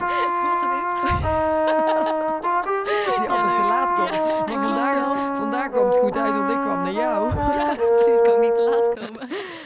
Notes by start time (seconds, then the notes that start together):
0.00 F4
1.23 D#4
2.43 F4
2.65 G4
2.86 G#4
3.06 F#4
3.29 F4
4.10 D#4
4.50 C#4
5.71 B3
6.13 C#4
6.94 D#4
7.35 D4
7.76 A#3